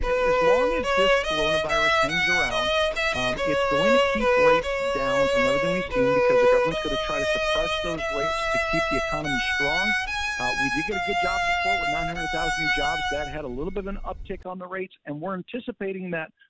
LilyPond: \new Staff \with { instrumentName = "violin" } { \time 4/4 \tempo 4 = 143 b'2 cis''4 dis''4 | e''4 fis''4 dis''4 e''8 dis''8 | cis''2 b'4 cis''4~ | cis''2 b'2 |
dis''2. e''4~ | e''2 fis''2 | gis''2 f''2~ | f''4 fis''2. | }